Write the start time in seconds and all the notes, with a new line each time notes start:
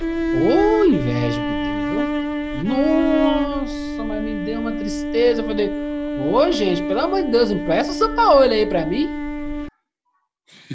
0.00 E4
0.90 D4
2.65 C#4
3.50 D4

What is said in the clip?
Ô, inveja que deu, viu? Nossa, mas me deu uma tristeza. Eu falei, ô, gente, pelo amor de Deus, empresta o São Paulo aí pra mim.